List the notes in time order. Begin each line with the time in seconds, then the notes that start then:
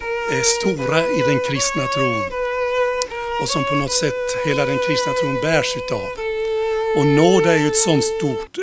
0.00 A#4
0.77 B4
1.54 C#5
2.30 B4
3.09 A#4
3.48 C#5
3.86 B4
6.16 A4